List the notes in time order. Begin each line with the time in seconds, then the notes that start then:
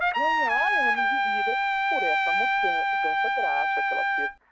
0.00 F5
0.14 A#5
0.49 G#5
0.95 G5